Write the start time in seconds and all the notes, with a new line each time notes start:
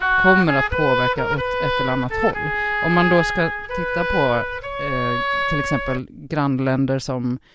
0.00 F#4
0.47 G#4
0.70 B4
1.16 A#4
1.37 B4
2.09 A4
2.33 G#4
3.69 B4
4.62 C#5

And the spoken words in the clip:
kommer att påverka åt ett eller annat håll. Om man då ska titta på eh, till exempel grannländer som